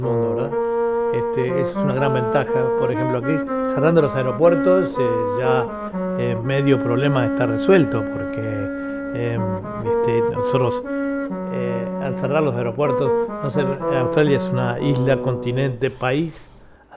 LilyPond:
\new Staff \with { instrumentName = "bassoon" } { \time 4/4 \tempo 4 = 122 ais,4 ais2 f8 g8 | a4 ais4 dis'8 cis'8 c'4 | gis4 cis'4 b4 ais8 gis8 | fis4 cis'2.~ |
cis'2. fis8 gis8 | ais4 b4 cis'4 fis4~ | fis2 b8 ais8 gis8 fis8 | e4 fis4 b,2 | }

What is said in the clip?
mundo, ¿verdad? Este, eso es una gran ventaja. Por ejemplo, aquí cerrando los aeropuertos ya medio problema está resuelto porque Em, este, nosotros, eh, al cerrar los aeropuertos, no sé, Australia es una isla, continente, país, a